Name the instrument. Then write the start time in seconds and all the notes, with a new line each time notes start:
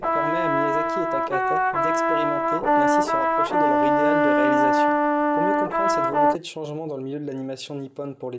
trombone
0.03 E4
1.31 F#4
1.74 E4
2.65 D4
3.06 E4
3.51 D4
5.70 E4
6.13 D4